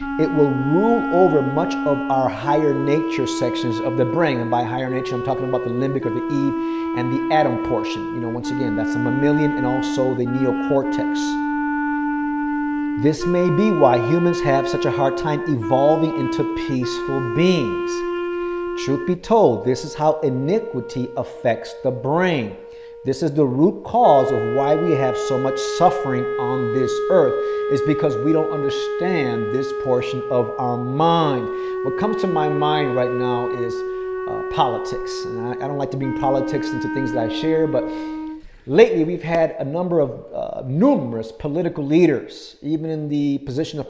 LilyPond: \new Staff \with { instrumentName = "clarinet" } { \time 4/4 \tempo 4 = 50 cis'2 e'2 | fis'4 e'2 d'4~ | d'8 cis'8 d'2 f'4~ | f'4 e'4 f'2 |
ais'1 | gis'1~ | gis'2 fis'2~ | fis'2 dis'2 | }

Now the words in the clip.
it will rule over much of our higher nature sections of the brain. And by higher nature, I'm talking about the limbic or the Eve and the Adam portion. You know, once again, that's the mammalian and also the neocortex. This may be why humans have such a hard time evolving into peaceful beings. Truth be told, this is how iniquity affects the brain. This is the root cause of why we have so much suffering on this earth, is because we don't understand this portion of our mind. What comes to my mind right now is uh, politics. And I, I don't like to bring politics into things that I share, but Lately, we've had a number of uh, numerous political leaders, even in the position of